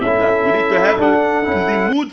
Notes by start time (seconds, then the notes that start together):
0.00 C#4 E4 A4 E5
0.97 D4 F#5
1.43 C#4 E4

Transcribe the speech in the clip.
like that. We need to have a limud